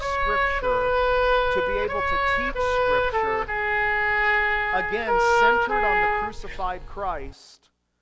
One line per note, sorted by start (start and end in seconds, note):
0.00 0.61 C#5
0.61 1.88 B4
1.88 2.51 C#5
2.55 3.12 B4
3.12 3.44 A4
3.47 5.05 G#4
5.07 5.69 A#4
5.69 6.32 G#4